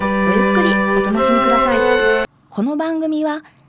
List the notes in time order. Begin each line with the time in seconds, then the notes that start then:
0.00 G3 G4 B4 D5
1.13 C4 C5 E5
1.70 B3 A4 F#5
2.00 A3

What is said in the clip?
ごゆっくりお楽しみください。この番組は、